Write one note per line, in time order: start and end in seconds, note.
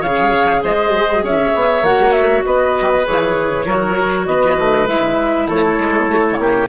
0.00 0.63 C#3
0.00 1.85 G#4
0.00 0.61 C#5
0.00 0.63 F5
0.62 1.23 G#3
0.62 1.23 C5
0.62 1.25 D#5
1.23 1.53 C#4
1.23 2.44 C#5
1.23 1.84 E5
1.55 1.81 B3
1.81 2.42 A#3
1.81 3.04 F#4
1.81 2.12 F#5
2.12 2.42 E5
2.45 3.07 B3
2.45 3.65 B4
2.45 3.05 D#5
3.04 3.66 E3
3.04 3.65 G#4
3.04 4.26 C#5
3.65 4.26 F#3
3.65 4.86 F#4
3.65 4.26 A#4
4.26 4.56 B3
4.26 5.47 B4
4.26 4.87 D#5
4.58 4.87 A3
4.86 5.48 G#3
4.86 6.66 E4
4.86 5.48 E5
5.47 5.78 A3
5.47 6.38 A4
5.47 6.66 C#5
5.78 6.07 G#3
6.07 6.38 A3
6.39 6.66 A#3
6.39 6.66 G4